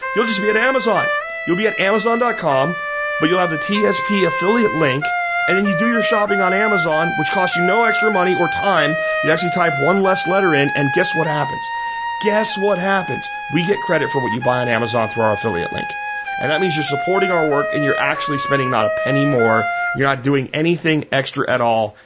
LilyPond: \new Staff \with { instrumentName = "trumpet" } { \time 4/4 \tempo 4 = 96 c''4. d''8 e''2 | d''2 c''2 | f''4 d''8 dis''8 f''4 g''4 | f''4 g''4 dis''4 f''4 |
g''4 gis''4 ais''2 | gis''2 ais''4 gis''4~ | gis''2 g''4 f''4 | dis''4 cis''4 dis''4 f''4 | }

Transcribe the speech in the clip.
You'll just be at Amazon. You'll be at amazon.com, but you'll have the TSP affiliate link and then you do your shopping on Amazon, which costs you no extra money or time. You actually type one less letter in, and guess what happens? Guess what happens? We get credit for what you buy on Amazon through our affiliate link. And that means you're supporting our work and you're actually spending not a penny more. You're not doing anything extra at all.